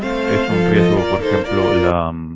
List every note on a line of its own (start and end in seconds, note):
0.00 0.47 A3
0.00 0.48 C4
0.00 0.49 C5
0.00 0.73 F5
0.47 0.95 F3
0.47 1.19 F4
0.47 0.97 A4
0.75 0.97 D#5
0.97 1.92 A#3
0.97 1.20 A#4
0.97 1.21 D5
1.19 1.43 D#4
1.19 1.44 A4
1.19 1.45 C5
1.44 1.92 F4
1.44 1.92 A#4
1.44 1.92 D5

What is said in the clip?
es un riesgo, por ejemplo, la,